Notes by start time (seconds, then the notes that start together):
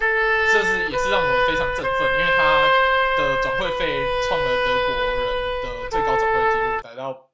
0.00 A4
0.92 B4
1.83 C5
3.64 B4
5.91 A4